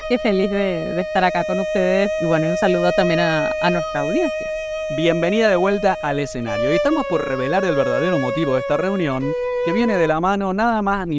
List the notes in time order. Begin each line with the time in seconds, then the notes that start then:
0.00 D#5
6.46 D5
6.89 C#5
9.21 B4